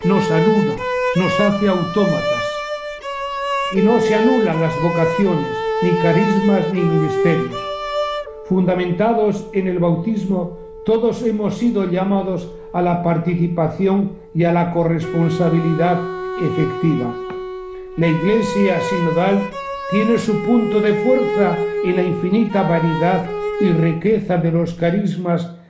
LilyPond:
\new Staff \with { instrumentName = "violin" } { \time 4/4 \tempo 4 = 80 a'4 b'8 cis''8 d''2 | cis''4 a'4 b'4 a'4~ | a'4 g'4 d''4 a'4~ | a'1~ |
a'1 | fis'1 | b'2 cis''4 gis'4~ | gis'2 ais'4 gis'4 | }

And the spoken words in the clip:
nos anula, nos hace autómatas. Y no se anulan las vocaciones, ni carismas, ni ministerios. Fundamentados en el bautismo, todos hemos sido llamados a la participación y a la corresponsabilidad efectiva. La Iglesia sinodal tiene su punto de fuerza en la infinita variedad y riqueza de los carismas